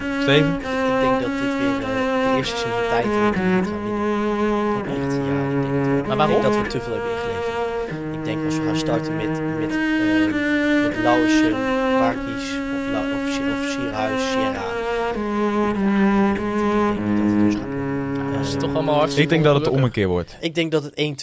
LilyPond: \new Staff \with { instrumentName = "cello" } { \time 4/4 \tempo 4 = 99 cis'4 c'4 cis'4 c'4 | ais4 gis8 fis8 gis2 | cis2 gis4 ais4~ | ais4 dis2. |
dis'4 d'4 dis'4 c'4 | cis'2. c'4 | ais4 gis4 g4 gis4 | gis,4 cis2. | }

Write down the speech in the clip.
Steven? Ik denk dat dit weer eh, de eerste sinds een tijd wordt die we niet gaan winnen. Oh, echt? Ja, ik denk het wel. Maar waarom? Ik denk dat we te veel hebben ingeleverd. Ik denk als we gaan starten met, met, ehm met Lauwersen, Bakis of, La- of, of Sierhuis, Sierra. Ja, ik weet niet. Ik denk, denk niet dat het ons gaat lukken. Ja, maar het is Ehm, toch allemaal hartstikke Ik denk dat het om een ongelukkig. keer wordt. Ik denk dat het